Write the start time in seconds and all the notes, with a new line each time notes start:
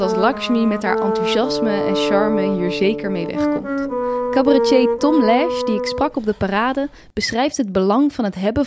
0.00 A3
0.30 G#3
0.83 A3
1.40 D3
3.32 D4
3.62 C#4
3.88 B3
4.43 A#3
4.97 B3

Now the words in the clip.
als Lakshmi met haar enthousiasme en charme hier zeker mee wegkomt. Cabaretier Tom Lash, die ik sprak op de parade, beschrijft het belang van het hebben